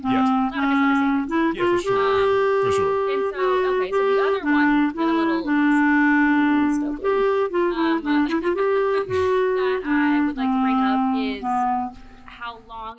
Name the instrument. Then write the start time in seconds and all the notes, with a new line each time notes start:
clarinet
0.00 C4
0.53 C#4
1.27 E4
1.56 F4
1.83 G4
3.34 F#4
3.89 G4
4.40 D4
4.93 E4
5.43 D4
7.01 G4
7.50 F4
7.73 E4
8.02 D4
8.28 E4
8.41 F4
8.54 G4
9.06 F#4
9.82 D4
10.33 C4
11.39 B3